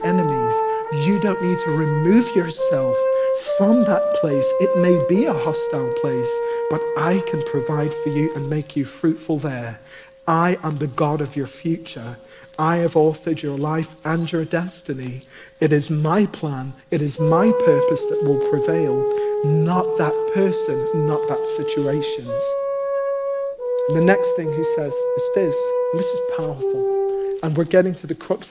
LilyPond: \new Staff \with { instrumentName = "horn" } { \time 4/4 \tempo 4 = 70 a'4 ais'2 c''4 | d''4 c''4 ais'2~ | ais'2 c''2~ | c''1~ |
c''1 | b'4 gis'2 a'4~ | a'2 cis''4. b'8~ | b'8 ais'8 b'2 g'4 | }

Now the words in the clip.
enemies. You don't need to remove yourself from that place. It may be a hostile place, but I can provide for you and make you fruitful there. I am the God of your future. I have authored your life and your destiny. It is my plan, it is my purpose that will prevail, not that person, not that situations. The next thing he says is this, and this is powerful. And we're getting to the crux